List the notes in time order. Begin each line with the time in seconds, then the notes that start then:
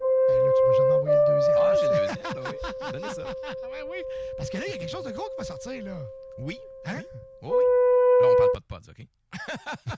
0.00 C5
1.06 D5
2.13 C5
7.48 B4